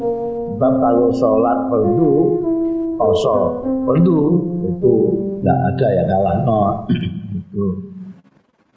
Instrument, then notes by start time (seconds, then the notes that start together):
tuba
0.00 A#3
0.60 C4
1.83 F4
2.41 E4
3.01 A3
3.32 B3
3.62 C4
4.25 F3
4.81 G3
5.41 C3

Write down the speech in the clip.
sebab kalau sholat fardu poso fardu itu tidak ada ya kalah no